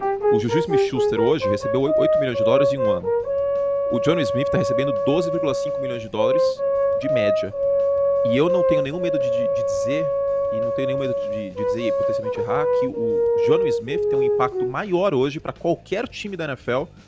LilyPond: \new Staff \with { instrumentName = "horn" } { \time 4/4 \tempo 4 = 130 g'8 gis'8 ais'8 g'8 gis'8 ais'8 c''8 cis''8 | dis''4 cis''4 c''8 ais'8 cis''4~ | cis''1~ | cis''4~ cis''16 c''4 cis''4 dis''8.~ |
dis''16 cis''2 c''4 cis''8.~ | cis''1~ | cis''4 b'8 cis''4 b'16 ais'16 b'4 | ais'2 gis'4. fis'8 | }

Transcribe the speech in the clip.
O Juju Smith-Schuster hoje recebeu 8 milhões de dólares em um ano. O Johnny Smith está recebendo 12,5 milhões de dólares de média. E eu não tenho nenhum medo de, de, de dizer e não tenho nenhum medo de, de dizer e potencialmente errar, que o Jono Smith tem um impacto maior hoje para qualquer time da NFL